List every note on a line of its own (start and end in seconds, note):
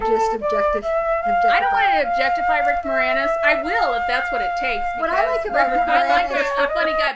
0.00 0.39 A4
0.40 0.81 D5
0.81 1.22 E5
1.22 1.60 F5
1.60 2.01 G5
2.03 2.83 F5
2.83 3.63 E5
3.63 5.05 F5
5.05 5.46 E5
5.48 6.29 F5
6.29 6.68 C#5
6.68 7.07 D#5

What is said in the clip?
just objective. objective I don't want to objectify Rick Moranis. I will if that's what it takes. What I like about Rick, Rick I like Moranis- a, a funny guy,